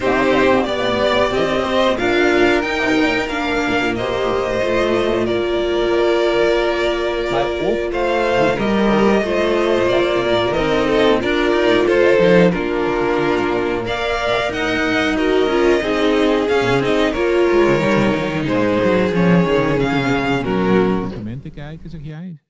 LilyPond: <<
  \new Staff \with { instrumentName = "violin" } { \time 4/4 \tempo 4 = 91 c''4 d''4 dis''4 f''4 | g''4 f''4 dis''2 | d''1 | f''4 dis''2 d''4 |
dis''4 d''4 c''4 ais'4~ | ais'4 f''4 fis''4 dis''4~ | dis''4 f''8 dis''8 cis''2 | c''4 cis''4 f''4 ais'4 | }
  \new Staff \with { instrumentName = "violin" } { \time 4/4 g'4 d''4. c''8 ais'4~ | ais'2 c''2 | ais'1 | c''4 ais'4 c''4. ais'8~ |
ais'8 a'8 ais'4 a'4 f'4~ | f'4 d''4 dis''4 ais'4 | gis'2 ais'2 | gis'2. fis'4 | }
  \new Staff \with { instrumentName = "viola" } { \time 4/4 dis'4 g'2 f'4 | dis'4 d'4 g'4 f'4~ | f'1~ | f'4 g'4 f'2 |
dis'4 f'4. dis'8 d'4~ | d'4 ais'2 fis'8 f'8 | dis'4 cis'8 dis'8 f'4 dis'4~ | dis'4 cis'2. | }
  \new Staff \with { instrumentName = "cello" } { \time 4/4 c'4 b4 c'4 d'4 | dis'4 ais2 a4 | ais1 | a4 g4 a4 ais4 |
c'4 d'8 dis'8 f'8 f8 ais4~ | ais2 dis'4. cis'8 | c'4 cis'8 c'8 ais8 gis8 g8 dis8 | gis8 fis8 f8 dis8 cis4 fis4 | }
>>